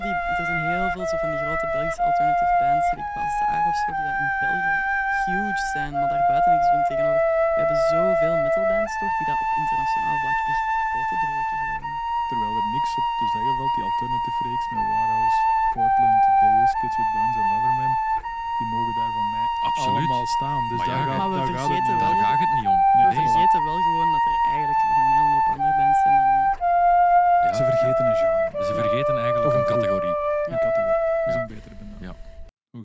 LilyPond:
\new Staff \with { instrumentName = "flute" } { \time 4/4 \tempo 4 = 61 f''4 e''4 f''4 gis''4 | g''2 f''4 e''4~ | e''4 a''2. | ais''2. a''4 |
g''4 a''4. ais''4.~ | ais''2 a''4 g''8 a''8 | ais''4 a''4 g''4 f''4 | e''4 d''2 e''4 | }